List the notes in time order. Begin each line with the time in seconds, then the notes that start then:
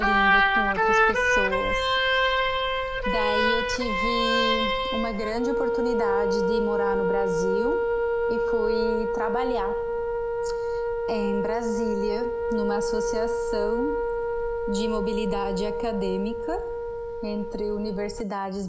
0.00 G4
0.76 A4
1.14 B4
1.51 C5
3.02 B4
3.79 C5
5.31 A#4